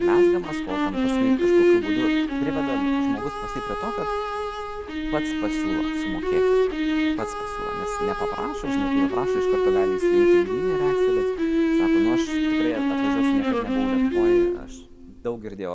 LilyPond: \new Staff \with { instrumentName = "viola" } { \time 4/4 \tempo 4 = 132 f'4 dis'8 d'8 c'4 f'4 | dis'4 cis'2 gis'4~ | gis'2~ gis'8. dis'4~ dis'16~ | dis'4.~ dis'16 fis'4 dis'4 gis'16~ |
gis'2. cis'4 | fis'2 f'4 fis'4~ | fis'4 e'2 dis'4 | cis'4. c'16 ais16 c'4 f'4 | }